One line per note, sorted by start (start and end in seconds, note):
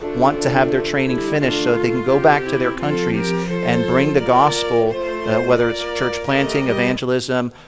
0.00 2.10 D3
0.00 1.05 F3
0.00 1.37 A3
0.00 1.05 D4
1.05 1.38 G3
1.05 1.39 E4
1.38 2.08 A3
1.38 1.74 D4
1.38 2.08 F4
1.74 2.43 F4
2.08 2.80 C3
2.08 3.47 C4
2.08 2.78 G4
2.44 2.79 E4
2.79 4.19 F3
2.79 3.11 F4
2.79 3.14 A4
3.11 3.46 G4
3.11 3.47 A#4
3.47 6.27 F4
3.47 4.17 A4
3.47 4.17 C5
4.17 4.87 A#3
4.17 4.86 A#4
4.17 4.87 D5
4.87 5.57 A3
4.87 5.56 C5
4.87 5.55 C5
5.55 6.28 A#3
5.55 6.96 A#4
5.55 6.25 D5
6.27 6.65 A3
6.27 6.97 G4
6.27 6.97 D#5
6.65 6.98 G3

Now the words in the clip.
want to have their training finished so that they can go back to their countries and bring the gospel, uh, whether it's church planting, evangelism,